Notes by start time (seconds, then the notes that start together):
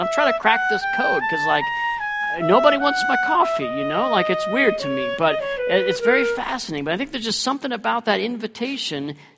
0.00 E5
0.42 F#5
0.80 G5
1.20 A5
1.60 A#5
1.98 G#5
2.39 E5
2.78 F#5
3.40 E5
3.60 D#5
4.79 C#5
5.21 D#5
5.40 C#5
5.57 B4
5.99 A#4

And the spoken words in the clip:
I'm trying to crack this code because, like, nobody wants my coffee, you know? Like, it's weird to me, but it's very fascinating. But I think there's just something about that invitation